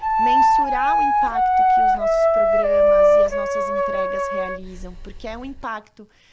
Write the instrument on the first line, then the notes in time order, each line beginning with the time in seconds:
flute
0.00 A5
0.63 G#5
1.32 F#5
1.98 E5
2.63 D5
3.30 C#5